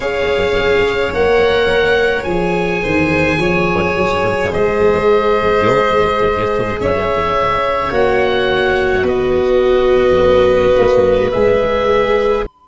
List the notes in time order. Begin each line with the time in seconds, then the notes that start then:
0.00 C#4 G#4 C#5 F5
1.12 A#3 A#4 F#5
2.23 F3 G#4 G#5
2.82 D#3 C5
3.37 F3 C#5
3.96 F#3
4.52 G#3 C5 D#5
6.79 C#4 C#5 E5
7.90 A#3 F#4 F#5
9.02 B3 B4 D#5
10.76 A#3
11.31 G#3 G#4 E5